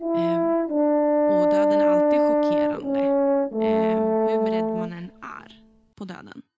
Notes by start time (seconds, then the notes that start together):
0.00 E4
0.68 D4
2.81 C#4
3.51 A3